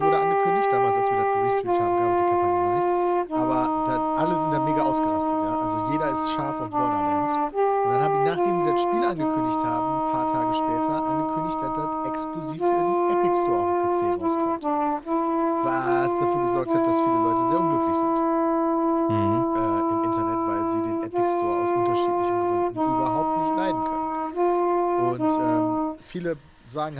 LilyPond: \new Staff \with { instrumentName = "saxophone" } { \time 4/4 \tempo 4 = 74 g'2 f'2 | dis'1~ | dis'16 d'4 g'4 f'4 dis'8.~ | dis'2.~ dis'8 f'8~ |
f'4. e'8 d'8 e'4 f'8~ | f'8 e'2.~ e'8~ | e'2 f'2 | dis'2 f'4 dis'4 | }